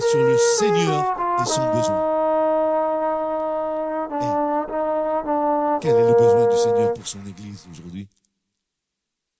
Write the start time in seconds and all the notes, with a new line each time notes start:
0.00 A#4
0.57 G#4
0.87 F#4
1.17 F4
1.48 D#4
4.09 D4
4.68 D#4
5.24 D4
5.81 A#3